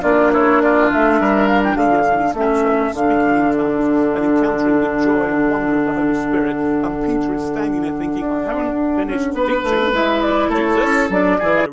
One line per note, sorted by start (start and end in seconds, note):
0.00 0.90 A#3
0.00 2.33 D4
0.00 0.31 F4
0.00 0.31 D5
0.33 0.62 E4
0.33 0.61 C#5
0.61 1.20 F4
0.61 0.91 D5
0.92 1.19 A3
0.92 1.47 E5
1.19 1.75 G3
1.19 1.76 A#4
1.47 1.61 F5
1.63 1.76 G5
1.75 2.33 D3
1.75 9.34 A4
1.75 2.34 F5
2.33 2.91 A3
2.33 2.94 C#4
2.33 2.94 E5
2.93 8.17 D3
2.93 9.93 D4
2.93 3.52 F5
3.52 9.93 F#5
8.19 9.06 D4
9.06 9.33 C#4
9.33 9.62 B3
9.33 10.49 B4
9.63 9.92 A3
9.92 10.48 G#3
9.92 11.09 E4
9.92 10.21 E5
10.21 10.51 D5
10.48 10.77 A3
10.48 11.36 A4
10.48 11.10 C#5
10.81 11.09 C#4
11.09 11.38 F#3
11.09 11.39 D4
11.09 11.66 D5
11.38 11.66 E3
11.38 11.66 E4
11.38 11.66 G#4